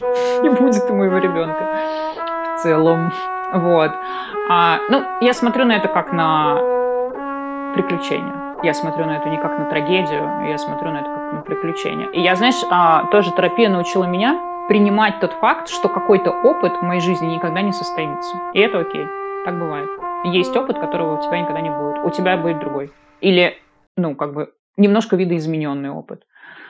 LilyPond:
\new Staff \with { instrumentName = "trombone" } { \time 4/4 \tempo 4 = 84 b4. cis'8 dis'4 e'4 | fis'2 gis'4 fis'8 e'8 | dis'8 cis'8 b4 cis'2 | d'1 |
g'4 f'2.~ | f'4 e'4 f'2~ | f'2 g'2 | f'8 c'8 d'2. | }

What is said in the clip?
не будет у моего ребенка в целом. Вот. А, ну, я смотрю на это как на приключение. Я смотрю на это не как на трагедию, я смотрю на это как на приключение. И я, знаешь, а, тоже терапия научила меня принимать тот факт, что какой-то опыт в моей жизни никогда не состоится. И это окей. Так бывает. Есть опыт, которого у тебя никогда не будет. У тебя будет другой. Или, ну, как бы немножко видоизмененный опыт.